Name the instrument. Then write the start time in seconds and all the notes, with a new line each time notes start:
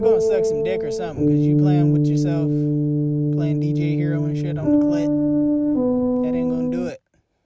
tuba
0.00 A3
1.16 D3
4.64 D4
5.74 B3